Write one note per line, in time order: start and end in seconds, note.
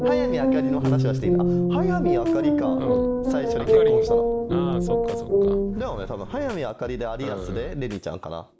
0.00 0.40 B3
0.40 0.81 C4
0.81 1.21 C3
1.23 2.04 F3
2.04 2.23 F4
2.23 2.42 E4
2.42 2.62 D4
2.62 2.83 C4
2.86 3.25 B3
3.25 3.43 C4
3.43 3.63 A#3
3.66 4.07 A3
4.07 4.48 A#3
4.49 4.87 F3
4.87 5.28 A#3
5.29 5.70 G3